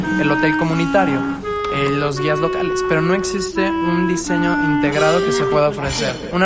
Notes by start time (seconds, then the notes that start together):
0.01 D#4
0.68 C#4
1.41 G#4
2.13 F#4
3.52 E4
4.24 D4
4.94 G4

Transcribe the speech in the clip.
el hotel comunitario, eh, los guías locales, pero no existe un diseño integrado que se pueda ofrecer, una